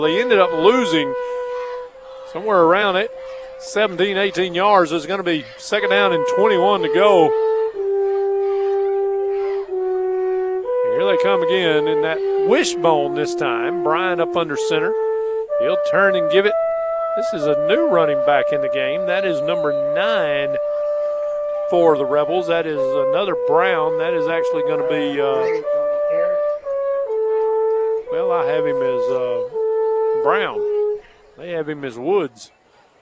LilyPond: \new Staff \with { instrumentName = "horn" } { \time 4/4 \tempo 4 = 62 b'2 c''2~ | c''2 b'4 a'4 | g'2 fis'4 b'4 | a'8 g'8 f'2 a'4 |
d''4 e''4 d''2~ | d''2.~ d''8 c''8 | b'2 a'8 d''4 cis''8 | a'4 b'4. a'4 gis'8 | }